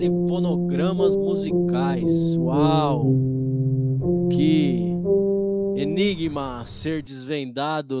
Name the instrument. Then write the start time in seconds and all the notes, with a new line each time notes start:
tuba
0.00 F3
0.97 G3
1.49 F3
2.01 E3
2.50 D3
3.00 C3
4.02 F3
5.03 G3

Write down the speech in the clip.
e fonogramas musicais. Uau! Que enigma ser desvendado,